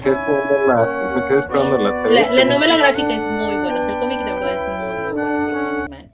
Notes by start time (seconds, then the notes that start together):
0.00 C#4 E4 C#5 G#5
0.75 A#3 C#4 F#5
1.48 B3 F#4 B4 D5
2.21 C#4 E4 E5
2.58 A4
2.94 D4 F#5
3.66 B3 B4 G5
4.41 C#4 E4
4.79 A4
5.11 D4 F#5
5.53 C#4